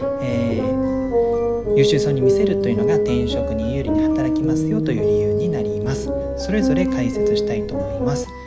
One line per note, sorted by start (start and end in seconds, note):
0.00 0.53 C#4
0.57 1.10 C4
1.10 1.64 A#3
1.64 2.19 G#3
2.20 2.74 G3
2.74 3.29 G#3
3.29 3.84 C#4
3.87 4.40 D#4
4.40 4.95 D#3
4.96 6.05 G#3
6.05 6.59 C#4
6.59 7.13 C4
7.13 7.68 G#3
7.72 7.99 C#4
7.99 8.24 B3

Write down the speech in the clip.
えー、優秀そうに見せるというのが転職に有利に働きますよという理由になります。それぞれ解説したいと思います。